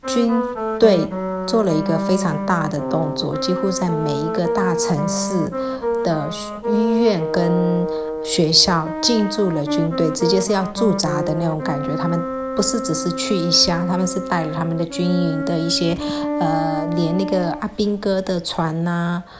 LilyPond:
\new Staff \with { instrumentName = "bassoon" } { \time 4/4 \tempo 4 = 109 c'8 b8 a8 g8 fis4 g4~ | g4 c4 c'4 a4 | ais4 g4 c'8 ais8 gis4 | ais4 dis2. |
dis'4. d'8 c'8 ais8 gis8 g8 | f4 c'2.~ | c'2. cis'4~ | cis'4 d'2. | }